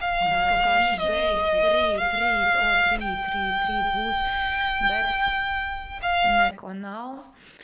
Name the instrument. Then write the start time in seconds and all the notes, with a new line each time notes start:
violin
0.00 F5
0.98 D#5
1.97 F5
3.00 G5
6.02 F5